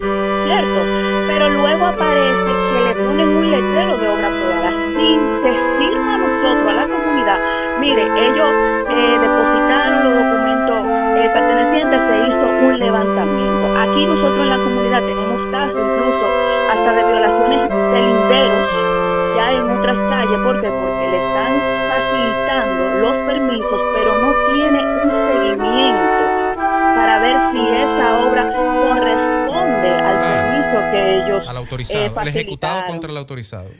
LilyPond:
<<
  \new Staff \with { instrumentName = "flute" } { \time 4/4 \tempo 4 = 61 d''1 | e''4 c''2 b'4 | c''4 d''4 e''4 f''4 | e''4 d''2. |
e''4 f''4 e''4 d''4~ | d''4 e''2. | d''4 e''4 fis''4 g''4 | fis''2 e''2 | }
  \new Staff \with { instrumentName = "oboe" } { \time 4/4 b'2 d''8 c''8 b'4~ | b'4. gis'8 a'4 gis'4 | a'4 g'2 a'4 | g'8 a'8 b'2. |
c''4. b'8 c''2 | b'4 c''2. | d''4. c''8 a'4 g'4 | c''4 b'8 a'8 gis'2 | }
  \new Staff \with { instrumentName = "clarinet" } { \time 4/4 g'2 a'4 g'8 fis'8 | e'1~ | e'4 d'4 c'4. d'8 | e'8 f'8 g'2.~ |
g'4 f'4 g'4 a'4 | g'1~ | g'4. a'16 g'16 fis'4 e'4~ | e'4 dis'4 b2 | }
  \new Staff \with { instrumentName = "bassoon" } { \time 4/4 g2 fis4 g4 | gis4 a8 b8 c'8 d'8 e'4 | a4 b4 c'4 a8 b8 | c'4 g2. |
c'8 b8 a4 g4 f4 | g4 c2 c'4 | b4 cis'4 dis'4 e'4 | a4 b4 e2 | }
>>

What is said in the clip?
¿cierto? Pero luego aparece que le ponen un letrero de obra aprobada sin decirnos a nosotros, a la comunidad, mire, ellos eh, depositaron los documentos eh, pertenecientes, se hizo un levantamiento. Aquí nosotros en la comunidad tenemos casos incluso hasta de violaciones de linderos ya en otras calles, ¿por qué? Porque le están facilitando los permisos, pero no tiene un seguimiento para ver si esa obra corresponde al Claro. permiso que ellos Al autorizado, eh, el ejecutado contra el autorizado.